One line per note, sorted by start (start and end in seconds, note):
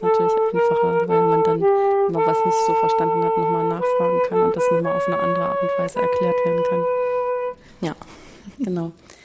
0.00 0.52 A4
0.52 1.06 A#4
1.06 1.57 A4
1.57 2.11 G4
2.14 3.76 A4
3.78 4.29 B4
4.29 4.54 A4
4.54 4.81 B4
4.81 5.89 C#5
5.94 7.56 B4